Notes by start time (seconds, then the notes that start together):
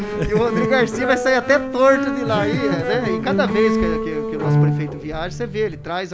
0.00 G#3
0.47 A3
0.97 B3
1.41 C4
1.87 C#4
2.36 D4
2.56 C#4
2.79 B3
3.01 A3
3.24 G3
3.49 A3
4.42 D3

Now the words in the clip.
que o Rodrigo Garcia vai sair até torto de lá aí, é, né? E cada vez que, que, que o nosso prefeito viaja, você vê, ele traz